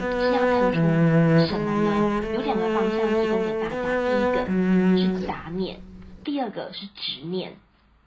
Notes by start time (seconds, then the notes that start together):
0.00 B3
0.73 E3
1.49 G#3
2.22 A3
3.70 B3
4.47 F#3